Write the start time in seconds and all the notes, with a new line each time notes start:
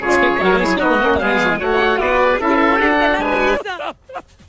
0.00 C#3 F4 G#4 C#5
0.39 F#3 F#4 A#4
0.59 E4 G#4
0.78 B3 D#4 F#4 D#5
1.00 A#3 C#4
1.18 G#3 B3 G#4 F5
1.58 A3 F#4 C#5 F#5
1.99 B3 B4 D5
2.38 C#4 E4 A4 E5
2.79 D4 F#5
3.18 G#3 B4 G#5